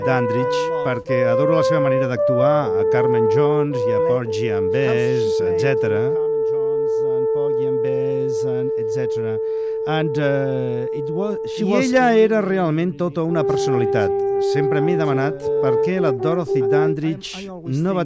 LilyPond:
\new Staff \with { instrumentName = "horn" } { \time 4/4 \tempo 4 = 113 b'2 c''2 | d''4 a'2 b'4 | a'1~ | a'1~ |
a'1~ | a'1~ | a'4 g'2.~ | g'4 a'4 g'8 fis'8 g'4 | }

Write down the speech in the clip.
Dandridge perquè adoro la seva manera d'actuar a Carmen Jones i a Porgy and Bess, etc. Carmen Jones and Porgy and Bess, etc. And uh, it was, I ella era realment tota una personalitat. Sempre m'he demanat per què la Dorothy Dandridge no va